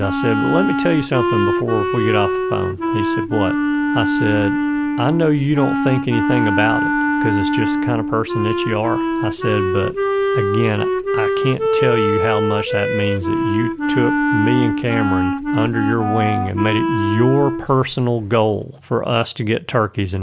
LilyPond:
\new Staff \with { instrumentName = "clarinet" } { \time 4/4 \tempo 4 = 109 cis'2 f'4 fis'4~ | fis'4 e'4 d'2~ | d'2 cis'4 d'4~ | d'2. f'4 |
e'4 fis'4 g'4. fis'8 | g'4 a'2 b'4 | e'4 d'2 cis'4 | d'8 cis'8 b4 e'2 | }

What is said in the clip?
I said, but let me tell you something before we get off the phone. He said, what? I said, I know you don't think anything about it because it's just the kind of person that you are. I said, but again, I can't tell you how much that means that you took me and Cameron under your wing and made it your personal goal for us to get turkeys in